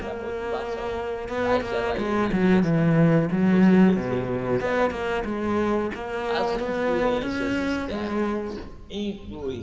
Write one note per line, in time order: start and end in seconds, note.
0.00 1.28 A#3
1.28 1.61 B3
1.61 1.94 A#3
1.97 2.30 G#3
2.32 2.63 F#3
2.63 3.28 E3
3.31 3.96 F#3
3.96 4.60 B2
4.60 4.90 B3
4.90 5.23 A#3
5.24 5.90 G#3
5.94 6.59 A#3
6.59 7.22 B3
7.22 7.88 C#4
7.90 8.56 G#3